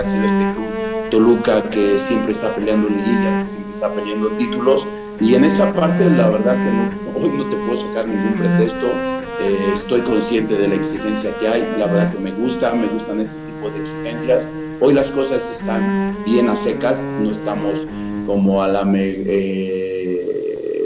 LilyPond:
\new Staff \with { instrumentName = "cello" } { \time 4/4 \tempo 4 = 104 g4 a4 ais4 c'4 | ais8 gis8 g4 gis2~ | gis4 g4 f4 g4 | gis2 g8 f8 c'4 |
ais8 gis8 ais4 dis4 c'8 ais8 | a8 f8 ais2 dis4~ | dis2 ais4 g4 | gis4 cis4 dis4 gis,4 | }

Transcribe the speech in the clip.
ha sido este club Toluca, que siempre está peleando liguillas, que siempre está peleando títulos. Y en esa parte, la verdad que no, hoy no te puedo sacar ningún pretexto. Eh, estoy consciente de la exigencia que hay. La verdad que me gusta, me gustan ese tipo de exigencias. Hoy las cosas están bien a secas, no estamos como a la... Eh,